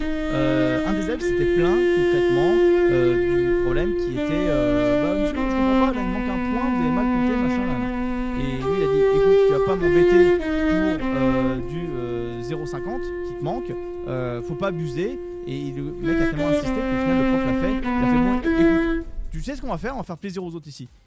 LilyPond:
\new Staff \with { instrumentName = "viola" } { \time 4/4 \tempo 4 = 101 dis'2 f'2~ | f'2. d'4~ | d'4 c'4 b2~ | b2~ b8 g'4.~ |
g'8 f'4 dis'4 c'4 f'8~ | f'1~ | f'2. e'8 d'8 | c'2 b4 e'4 | }